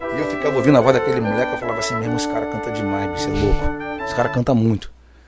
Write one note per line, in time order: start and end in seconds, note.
0.00 0.19 E4
0.00 0.83 G4
0.00 0.40 B4
0.00 0.80 E5
0.19 0.38 D4
0.38 0.79 C4
0.44 1.22 C5
0.79 0.99 B3
0.79 1.19 A4
0.79 1.20 F#5
1.01 1.21 A3
1.19 1.62 B3
1.19 1.60 D4
1.19 1.63 B4
1.19 1.61 G5
1.61 2.02 C#4
1.61 2.04 E4
1.61 4.38 A4
1.61 2.02 E5
2.02 3.15 D4
2.02 3.98 D4
2.02 3.79 F#5
3.17 3.58 D3
3.58 3.98 D4
3.79 3.99 G5
3.98 4.38 C#4
3.98 4.38 E4
3.98 4.38 A5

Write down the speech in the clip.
E eu ficava ouvindo a voz daquele moleque, eu falava assim, meu irmão, esse cara canta demais, bicho, é louco. Esse cara canta muito.